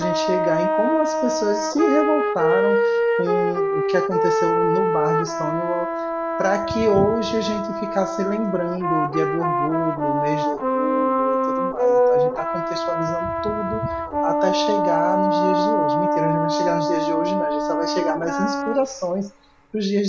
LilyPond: \new Staff \with { instrumentName = "trombone" } { \time 4/4 \tempo 4 = 102 dis'2. gis'4 | ais'4. gis'8 g'4 a'4~ | a'4 e'2.~ | e'2. f'8 g'8 |
f'8 e'8 d'4 c'2 | b4 e'2. | d'1~ | d'2. cis'4 | }